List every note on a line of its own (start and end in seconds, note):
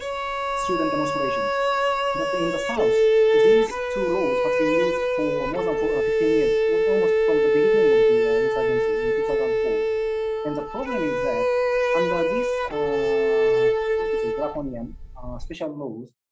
0.00 2.77 C#5
2.77 3.69 A4
3.70 5.54 B4
5.55 10.85 A4
10.85 12.70 B4
12.70 14.55 A4